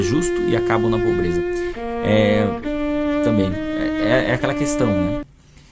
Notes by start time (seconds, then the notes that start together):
0.00 F4
1.75 A#3
2.64 D4
3.50 D#4
4.40 D4